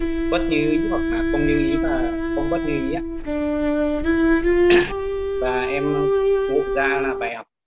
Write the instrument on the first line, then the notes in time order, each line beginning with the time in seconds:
viola
0.00 E4
3.25 D4
4.04 E4
4.44 F4
4.88 G4